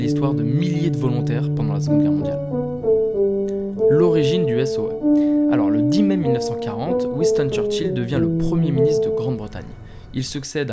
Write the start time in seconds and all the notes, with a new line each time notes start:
0.00 D3
1.87 D4
2.20 C#4
2.51 B3
2.83 A3
3.13 G3
3.77 A3
5.00 D4
6.23 A#3
6.88 B3
7.18 A3
7.50 G#3
7.81 F#3
8.12 E3
8.74 A3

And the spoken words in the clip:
l'histoire de milliers de volontaires pendant la Seconde Guerre mondiale. L'origine du SOE. Alors, le 10 mai 1940, Winston Churchill devient le Premier ministre de Grande-Bretagne. Il succède